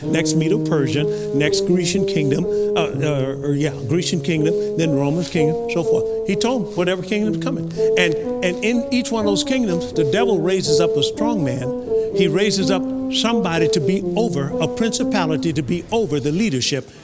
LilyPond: \new Staff \with { instrumentName = "tuba" } { \time 4/4 \tempo 4 = 124 dis2 gis4 g8 f8 | g4 gis4 cis2~ | cis4 gis4 cis'4 ais4 | a4 gis4 fis4 e4 |
a4 b4 cis'4 d'8 cis'8 | b8 a8 g4 a4 d'8 cis'8 | b8 a8 g4 c'4. ais8 | a8 g8 f4 b4 c'4 | }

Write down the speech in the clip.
next, Medo Persian, next, Grecian kingdom, uh, uh, or yeah, Grecian kingdom, then Roman kingdom, so forth. He told them whatever kingdom's coming. And, and in each one of those kingdoms, the devil raises up a strong man. He raises up somebody to be over, a principality to be over the leadership